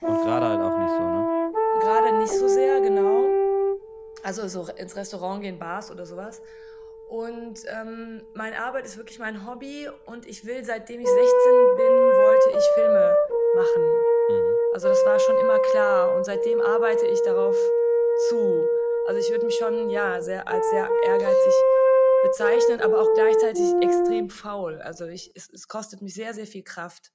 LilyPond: \new Staff \with { instrumentName = "horn" } { \time 4/4 \tempo 4 = 79 e'2 a'4 g'4~ | g'4 a'2.~ | a'1~ | a'2~ a'8 b'4 c''8~ |
c''8 d''4 ais'2 c''8~ | c''4. ais'2~ ais'8~ | ais'2. a'8 ais'8 | c''4. ais'8 a'4 f'4 | }